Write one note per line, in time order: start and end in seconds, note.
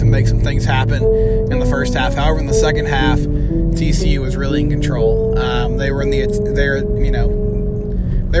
0.00 0.99 A2
0.99 1.49 A3
1.50 1.98 B3
1.98 2.48 C#4
2.48 2.97 A3
2.97 3.47 D3
3.47 3.97 E3
3.98 4.46 F#3
4.46 4.96 D3
4.96 5.96 A3
5.98 7.96 G#3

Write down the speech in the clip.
and make some things happen in the first half. However, in the second half, TCU was really in control. Um, they were in the they were you know they